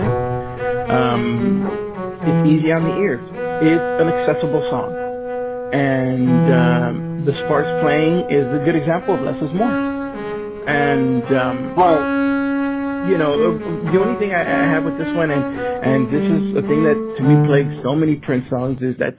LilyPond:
\new Staff \with { instrumentName = "double bass" } { \time 4/4 \tempo 4 = 108 b,4 b8 ais8 gis8 g8 gis8 fis8 | e4 fis4 b2~ | b2.~ b16 e8.~ | e4~ e16 b2~ b8.~ |
b16 c'4 cis'4 gis4 ais8.~ | ais16 c'4 cis'2~ cis'8. | a8 gis8 fis4 cis'4 d'8 cis'8 | b8 a8 g4 a4 d4 | }